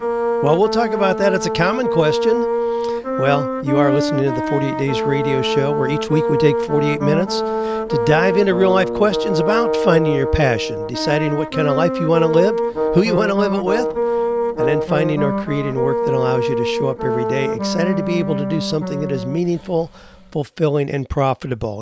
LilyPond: \new Staff \with { instrumentName = "bassoon" } { \time 4/4 \tempo 4 = 99 ais4 a2 ais4~ | ais4 c'4 d'4 dis'4 | a2 ais4 a8 g8 | a4 ais4 ais,4 dis4~ |
dis2 dis'4 c'4 | ais4 dis8 f8 g8 dis8 ais4 | dis8 f8 g8 gis8 ais2 | a4 g2 fis4 | }